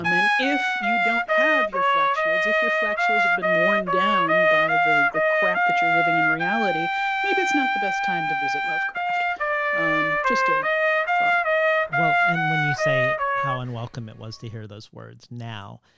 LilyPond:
\new Staff \with { instrumentName = "trumpet" } { \time 4/4 \tempo 4 = 141 gis''4 fis''4 f''4 dis''4 | cis''4 dis''2 f''4 | dis''4 cis''4 dis''4 f''4 | dis''4 f''2 g''4~ |
g''1~ | g''4 f''4 d''2 | c''4 dis''4 f''4 dis''4 | f''4 fis''4 dis''4 cis''4 | }